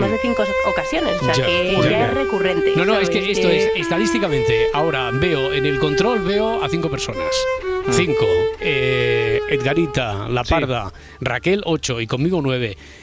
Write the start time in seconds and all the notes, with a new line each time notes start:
0.00 C5
0.97 D5
1.19 B4
1.41 C5
1.66 D5
1.91 G4
3.32 A4
3.79 E4
4.27 A4
4.74 G4
7.13 C5
7.63 F#4
7.83 G4
8.06 A4
8.59 G#4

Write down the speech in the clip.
más de cinco ocasiones. O sea, Ya, que ya, es recurrente. No, no, es que esto es estadísticamente. Ahora veo en el control veo a cinco personas. Cinco. Eh, Edgarita, La Parda, Raquel, ocho y conmigo nueve.